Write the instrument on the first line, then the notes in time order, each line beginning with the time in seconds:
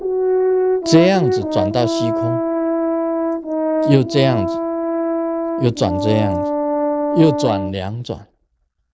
horn
0.00 F#4
0.82 E4
1.14 F#4
1.41 D#4
1.70 E4
3.42 D#4
4.00 E4
5.75 D4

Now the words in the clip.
这样子转到虚空，又这样子，又转这样子。又转两转，